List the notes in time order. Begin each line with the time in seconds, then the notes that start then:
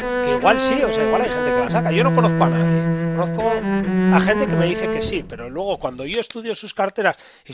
0.00 B3
0.41 C4
0.80 A3
1.26 B3
1.68 E3
3.41 A3
3.62 G3
3.86 F#3
4.27 G#3
4.48 E3
4.70 A3